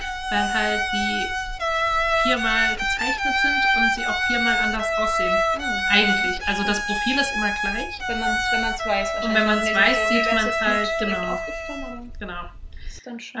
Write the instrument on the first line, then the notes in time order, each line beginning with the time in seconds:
violin
0.00 F#5
1.59 E5
2.36 F#5
2.78 G5
2.98 A5
3.17 G5
3.97 F#5
4.79 E5
5.59 F#5
6.40 G#5
7.99 F#5
8.79 E5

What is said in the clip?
weil halt die viermal gezeichnet sind und sie auch viermal anders aussehen. Ah, Eigentlich. Also das. Profil ist immer gleich. Wenn man es wenn man's weiß. Und wenn wahrscheinlich. Mir ist weiß, so- sieht jetzt nicht halt, genau. aufgefallen, aber Genau. ist dann schon.